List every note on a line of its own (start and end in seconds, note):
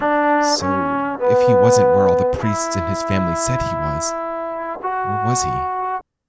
0.00 0.58 D4
0.59 1.18 C#4
1.18 2.38 B3
2.39 4.79 E4
4.82 6.01 F#4